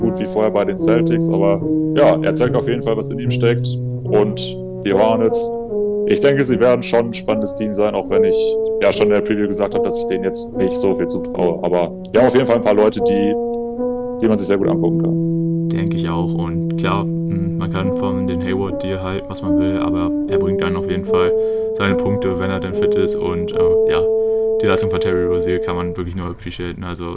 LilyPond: \new Staff \with { instrumentName = "tuba" } { \time 4/4 \tempo 4 = 74 fis4 e4 dis4 cis4 | b,4 fis4 b8 ais8 gis4 | fis4 cis'4 a4 gis4 | ais4 b4 fis4 b4 |
ais4 b4 e2~ | e2 b4 cis'4 | d'4 g4 a4 b4 | gis4 a2. | }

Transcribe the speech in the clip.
gut wie vorher bei den Celtics, aber ja, er zeigt auf jeden Fall, was in ihm steckt. Und die Hornets, ich denke, sie werden schon ein spannendes Team sein, auch wenn ich ja schon in der Preview gesagt habe, dass ich denen jetzt nicht so viel zutraue. Aber ja, auf jeden Fall ein paar Leute, die, die man sich sehr gut angucken kann. Denke ich auch. Und klar, hm, man kann von den Hayward dir halt, was man will, aber er bringt einen auf jeden Fall seine Punkte, wenn er denn fit ist. Und äh, ja, die Leistung von Terry Rozier kann man wirklich nur appreciaten. Also